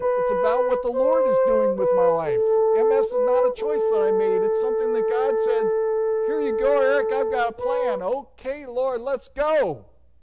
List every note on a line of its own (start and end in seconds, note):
0.00 0.88 B4
0.92 1.76 C5
1.76 2.21 B4
2.24 3.10 A4
3.10 3.54 B4
3.58 7.57 A4
7.57 8.02 B4